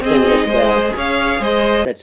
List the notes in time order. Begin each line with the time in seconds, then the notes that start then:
0.00 C4 G#4 D#5
0.25 D#4
0.44 G#3 G#4 C5
0.96 C#4 C#5 F5
1.39 G#3 C5 D#5